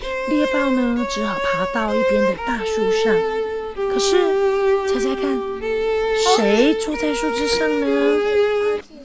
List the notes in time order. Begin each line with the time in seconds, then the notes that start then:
0.01 C5
0.96 C#5
1.87 C5
2.37 A#4
2.58 A4
3.74 G4
5.60 A4
6.91 A#4
7.85 G#4